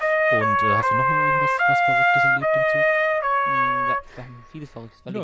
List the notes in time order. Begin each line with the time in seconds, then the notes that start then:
0.00 D#5
0.41 C#5
0.82 C5
1.58 F5
2.41 D#5
3.21 C#5